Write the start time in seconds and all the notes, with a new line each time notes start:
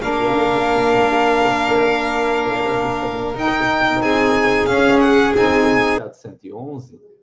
0.00 A#3 D4 A#4 F5
3.34 D#4 G5
3.99 C4 G#4 G#5
4.66 C#4 F5
4.99 F#5
5.35 C4 D#4 G#5